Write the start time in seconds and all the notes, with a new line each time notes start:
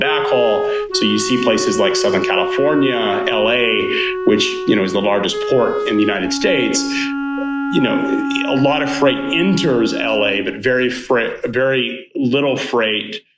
0.00 G#4
0.89 F#4
5.29 G#4
6.21 C#4